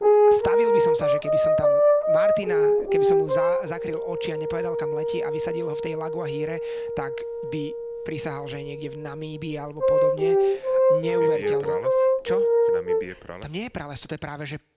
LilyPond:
\new Staff \with { instrumentName = "horn" } { \time 4/4 \tempo 4 = 147 gis'4 ais'4. d''8 dis''4 | d''4 dis''4 gis'4 g'4 | c''4 ais'2.~ | ais'1~ |
ais'1~ | ais'1 | c''4 g'4 c''4 ais'4 | gis'8 ais'8 c''4 ais'4. a'8 | }